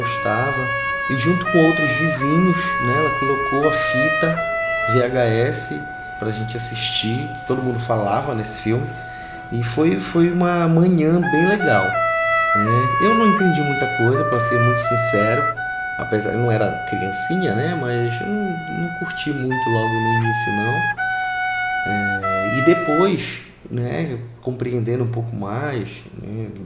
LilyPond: \new Staff \with { instrumentName = "trumpet" } { \time 4/4 \tempo 4 = 83 cis''2 dis''4 cis''4~ | cis''4 dis''4 e''4 fis''4~ | fis''1~ | fis''2.~ fis''8 gis''8 |
fis''8 e''4 cis''4 fis''4 d''8~ | d''8 e''4 fis''2~ fis''8~ | fis''2. a''4 | gis''4 fis''4.~ fis''16 e''4~ e''16 | }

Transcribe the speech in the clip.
estava. E junto com outros vizinhos, né, ela colocou a fita VHS para a gente assistir. Todo mundo falava nesse filme. E foi, foi uma manhã bem legal. É, eu não entendi muita coisa, para ser muito sincero. Apesar, eu não era criancinha, né? Mas eu não, não curti muito logo no início, não. É, e depois, né, compreendendo um pouco mais, né,